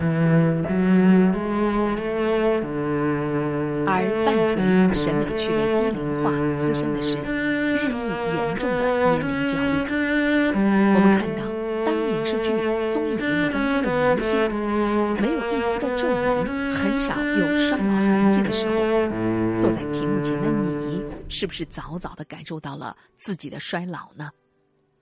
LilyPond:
\new Staff \with { instrumentName = "cello" } { \time 4/4 \tempo 4 = 91 e4 fis4 gis4 a4 | d2 a4 fis8 d8 | a4 d2 d'4 | ais4 b4 cis'4 d'4 |
g4 a2. | d'8 cis'8 b8 a8 gis4 ais4 | b4 cis'4 d'4 g4 | a4 a,4 d2 | }